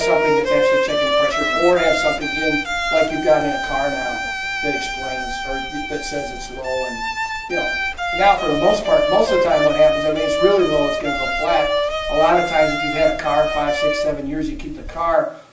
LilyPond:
\new Staff \with { instrumentName = "violin" } { \time 4/4 \tempo 4 = 136 ais'4 c''4 d''4 e''4 | f''4 g''4 f''4 g''4~ | g''1~ | g''2. a''4~ |
a''4 g''4 f''4 dis''4 | d''4 c''8 d''8 dis''4 d''4 | dis''4 f''4 d''4 dis''4 | f''2 dis''4 d''4 | }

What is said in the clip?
something that's actually checking the pressure, or have something in, like you've got in a car now, that explains, or that says it's low, and, you know, now for the most part, most of the time what happens, I mean, it's really low, it's gonna go flat. A lot of times, if you've had a car five, six, seven years, you keep the car,